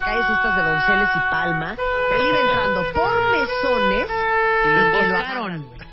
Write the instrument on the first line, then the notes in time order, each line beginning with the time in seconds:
oboe
0.00 F#4
1.77 B4
2.94 A#4
3.47 B4
4.08 A4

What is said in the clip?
calles estas de Donceles y Palma, él iba entrando por mesones Y lo emboscaron.